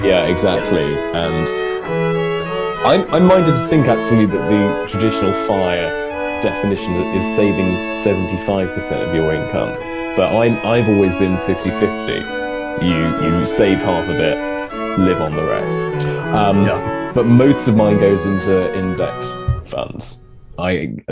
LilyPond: <<
  \new Staff \with { instrumentName = "oboe" } { \time 4/4 \tempo 4 = 98 b'2 dis''4 e''4 | dis''4 e''4 cis''4 b'4 | e''4 fis''4 gis''4 a''4~ | a''2 fis''2 |
gis''2. fis''4~ | fis''4 e''4 fis''2 | e''4 d''8 cis''8 b'4 a'4 | b'4 cis''2 dis''4 | }
  \new Staff \with { instrumentName = "violin" } { \time 4/4 fis'4 gis'4 a'4 b'8 cis''8~ | cis''8 b'16 a'16 b'4 a'4 gis'4 | a'2 b'4 cis''4~ | cis''2 b'2~ |
b'2 cis''2 | b'4. a'4 gis'8 a'8 b'8 | cis''8 b'8 a'4. gis'4 e'8 | dis'4 gis'4 fis'2 | }
  \new Staff \with { instrumentName = "horn" } { \time 4/4 dis'4. e'8 fis'4 gis'4 | a'8 gis'16 fis'16 e'2 d'4 | e'4 d'2 e'4~ | e'2 dis'2 |
e'1 | d'4 e'2 d'4 | e'4 fis'4. e'16 d'16 cis'4 | b2 ais4 fis4 | }
  \new Staff \with { instrumentName = "double bass" } { \time 4/4 b8 ais8 gis4 fis4 e4 | fis8 b8 gis8 e8 a4 b4 | cis'4 d'4 b4 a4~ | a2 b2 |
e'4 dis'4 cis'8 b8 a4 | b4 cis'4 d'2 | a8 gis8 fis8 e8 d8 e8 fis4 | gis8 fis8 e4 fis4 b,4 | }
>>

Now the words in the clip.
Yeah, exactly. Yeah. And I'm I'm minded to think actually that the traditional FIRE definition is saving 75% of your income. But I'm I've always been 50-50. You you save half of it, live on the rest. Um, yeah. But most of mine goes into index funds. I